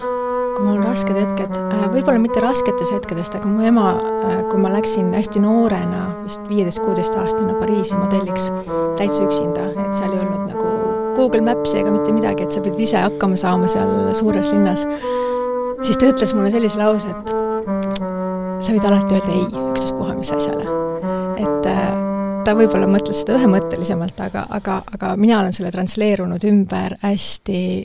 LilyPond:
\new Staff \with { instrumentName = "bassoon" } { \time 4/4 \tempo 4 = 80 b4 g4 fis4 b4 | gis4 a2 gis4~ | gis4 a4. g8 fis8 e8 | d4 g4 a4 d4~ |
d2 a4 d'4 | b4 c'4 gis4 a8 g8 | fis4 g4 c4 d8 e8 | fis8 d8 g4 d4 e4 | }